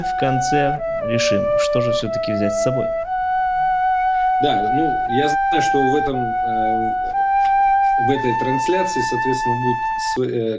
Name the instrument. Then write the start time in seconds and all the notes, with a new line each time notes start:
flute
0.00 F#5
0.78 E5
1.00 D5
2.03 E5
3.04 F#5
5.07 G5
6.11 F#5
7.12 G5
8.14 A5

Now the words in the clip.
в конце решим, что же все-таки взять с собой. Да, ну, я знаю, что в этом э, в этой трансляции, соответственно, будут э,